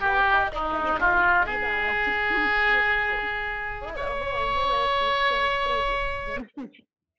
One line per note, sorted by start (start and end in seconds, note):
0.00 0.49 G4
0.54 0.99 D#4
0.99 1.45 F4
1.45 3.91 G#4
3.96 6.40 C#5